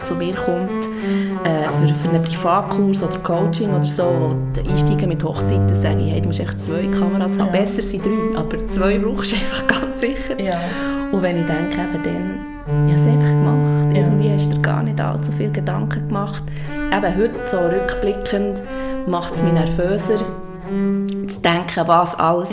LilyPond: \new Staff \with { instrumentName = "double bass" } { \time 4/4 \tempo 4 = 90 c'8 b8 a8 g8 fis8 d8 e8 fis8 | g8 fis8 e8 d8 c4 d4 | g,2 g2 | a4 g4 c'2 |
cis'4 d'2 d4~ | d1~ | d4 d'4 b2 | c'4 e4 fis4 g4 | }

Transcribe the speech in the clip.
zu mir kommt, äh, für, für einen Privatkurs oder Coaching oder so, wo die Einsteigen mit Hochzeiten sagen, hey, du musst echt zwei Kameras haben. Ja. Besser sind drei, aber zwei brauchst du einfach ganz sicher. Ja. Und wenn ich denke, eben dann, ich habe es einfach gemacht. Ja. Irgendwie hast du dir gar nicht allzu viel Gedanken gemacht. Eben heute, so rückblickend, macht es mich nervöser, zu denken, was alles